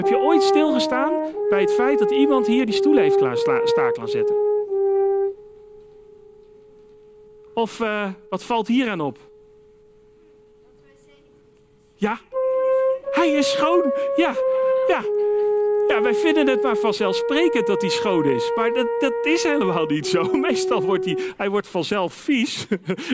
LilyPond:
\new Staff \with { instrumentName = "horn" } { \time 4/4 \tempo 4 = 90 g'4 dis'4 gis'2 | g'4 ais'4 gis'4 g'4 | gis'1~ | gis'1~ |
gis'2~ gis'8 c''4 cis''8~ | cis''4. c''4 gis'4.~ | gis'4. ais'2~ ais'8~ | ais'2 fis'2 | }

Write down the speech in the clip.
heb je ooit stilgestaan bij het feit dat iemand hier die stoel heeft staak laten zetten? Of uh, wat valt hier aan op? Ja, hij is schoon. Ja, ja. Ja, wij vinden het maar vanzelfsprekend dat hij schoon is. Maar dat, dat is helemaal niet zo. Meestal wordt hij, hij wordt vanzelf vies.